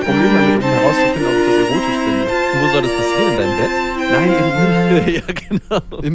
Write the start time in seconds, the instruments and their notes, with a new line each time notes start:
0.00 cello G3, violin A#4 G5
0.07 viola D4
0.60 cello C4, viola D#4, violin C5 A5
1.13 cello D4, viola F4, violin A#4 A#5
1.67 viola C4, cello E4, violin C5
2.28 viola F4, cello F4, violin A5
2.83 cello A#3, violin D5 A#5
3.41 cello C4, violin C5 A5
3.95 viola E4, violin G5
4.28 violin F5
4.54 cello F3, viola A4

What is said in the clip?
Problem damit, um herauszufinden, ob ich das erotisch finde. Und wo soll das passieren? In deinem Bett? Nein, eben nicht. ja, genau. In